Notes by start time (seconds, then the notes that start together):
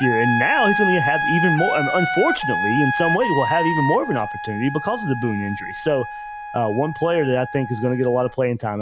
0.00 G#5
1.57 F#5
2.38 G#5
3.19 A#5
3.99 G#5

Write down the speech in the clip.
year. And now he's going to have even more. I mean, unfortunately, in some ways, will have even more of an opportunity because of the Boone injury. So, uh, one player that I think is going to get a lot of playing time